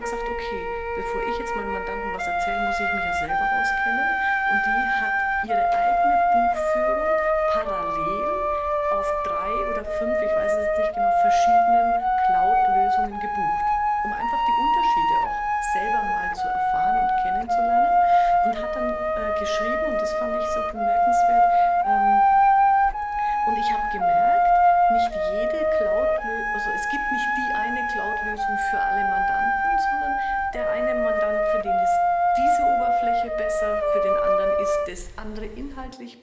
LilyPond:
\new Staff \with { instrumentName = "flute" } { \time 4/4 \tempo 4 = 55 ais'2 f''4 g''4~ | g''4 f''4 dis''4 d''4~ | d''4 dis''4 f''4 fis''4 | gis''4 ais''4 gis''4 fis''4 |
f''4 dis''2 f''4 | g''4 gis''4 f''4 dis''4 | gis''2 g''2 | dis''4 f''4. dis''8 d''4 | }